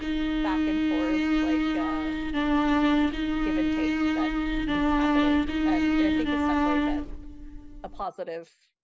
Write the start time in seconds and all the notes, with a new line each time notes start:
0.00 D#4
2.33 D4
3.12 D#4
4.67 D4
5.48 D#4
6.25 D4